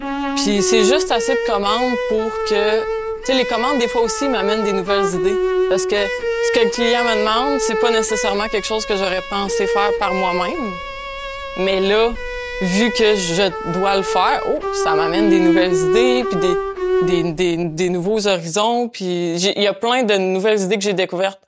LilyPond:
\new Staff \with { instrumentName = "viola" } { \time 4/4 \tempo 4 = 111 cis'4 fis'4 ais'4 b'4 | a'2 b'4. a'8~ | a'4 g'8 fis'4. b'8 ais'8~ | ais'8 b'4 a'4. b'8 cis''8~ |
cis''4. ais'4 c''4 cis''8~ | cis''2~ cis''8 b'4.~ | b'4 a'2 g'4 | e'4 fis'4 g'4 fis'4 | }